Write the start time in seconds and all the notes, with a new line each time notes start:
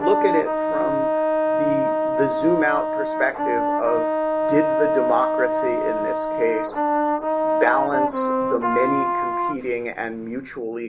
0.00 D4
0.45 D#4
3.37 D4
3.83 D#4
6.74 D4
7.21 D#4
7.91 D4
8.12 C4
8.61 F4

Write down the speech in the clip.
look at it from the the zoom out perspective of did the democracy in this case balance the many competing and mutually